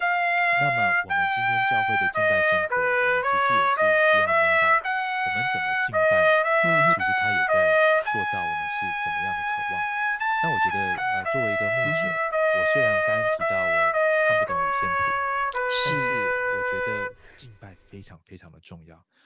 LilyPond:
\new Staff \with { instrumentName = "trumpet" } { \time 4/4 \tempo 4 = 112 f''2 g''2 | dis''4 b'4 cis''4 dis''4 | e''4 fis''2 dis''4 | e''4 fis''4 dis''4 gis''4~ |
gis''2. a''4 | gis''8 fis''8 e''2 dis''4~ | dis''4 e''4 dis''4 cis''4~ | cis''4 b'2. | }